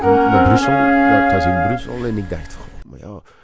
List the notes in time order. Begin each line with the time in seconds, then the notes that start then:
0.00 A#3 C#4 A#4 F#5
0.30 C4
0.60 C#4 G#4 F5